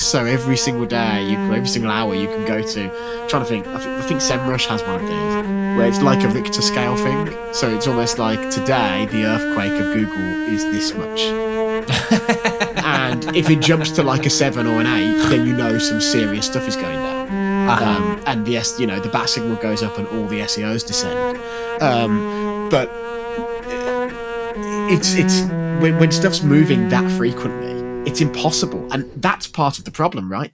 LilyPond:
\new Staff \with { instrumentName = "cello" } { \time 4/4 \tempo 4 = 66 ais4 g4 a4 ais4 | c'4 ais8 gis8 g4 gis4 | ais4 c'4 d'4 dis'4 | a4 ais4 dis2 |
dis'4 d'4 c'4 g8 gis8 | ais2. b8 ais8 | gis4 ais4 b8 ais8 gis8 fis8 | e4 fis4 b,2 | }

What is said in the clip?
So every single day, you can, every single hour, you can go to. I'm trying to think, I think, I think SEMrush has one of these where it's like a Richter scale thing. So it's almost like today, the earthquake of Google is this much. and if it jumps to like a seven or an eight, then you know some serious stuff is going down. Uh-huh. Um, and the S, you know, the bat signal goes up and all the SEOs descend. Um, but it's, it's when, when stuff's moving that frequently, it's impossible. And that's part of the problem, right?